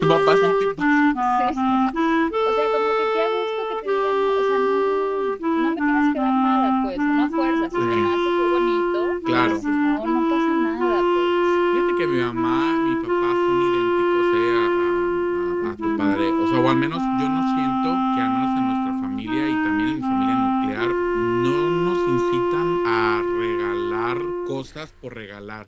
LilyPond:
\new Staff \with { instrumentName = "clarinet" } { \time 4/4 \tempo 4 = 78 g'4 d'8 b8 c'8 e'8 a'4~ | a'4 g'2 e'8 d'8 | c'4 d'8 e'8 f'2 | e'8 d'8 e'4 f'2 |
e'4 f'2.~ | f'8 e'16 d'16 e'4 c'2~ | c'4 dis'4 c'4 f'4~ | f'1 | }